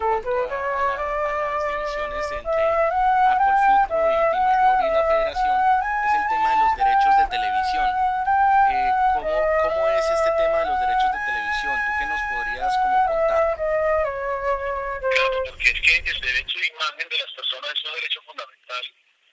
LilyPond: \new Staff \with { instrumentName = "flute" } { \time 4/4 \tempo 4 = 124 a'8 b'8 cis''4 d''2~ | d''4 e''4 fis''4 g''4 | e''4 fis''4 e''4 fis''4 | gis''4 a''4 g''4 fis''4~ |
fis''4 g''4 fis''4 dis''4 | e''2 fis''4 gis''4~ | gis''2 fis''4 e''4 | dis''4 cis''2 c''4 | }